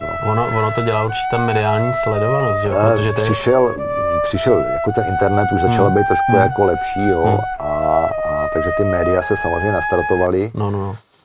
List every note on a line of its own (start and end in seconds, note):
0.00 1.07 E5
1.07 1.61 F#5
1.63 2.13 E5
2.13 2.67 D#5
2.70 3.78 C#5
3.78 4.32 D5
4.33 4.87 E5
4.87 5.95 F#5
5.95 6.49 G5
6.49 7.57 F#5
7.57 8.11 E5
8.11 9.18 D#5
9.18 10.26 G#5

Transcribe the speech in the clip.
No. Ono, ono to dělá určitá mediální sledovanost, že? Eh, protože to je... přišel, přišel, jako ten internet už začal Hmm. být trošku Hmm. jako lepší, jo, Hmm. a, a, takže ty média se samozřejmě nastartovaly No, no,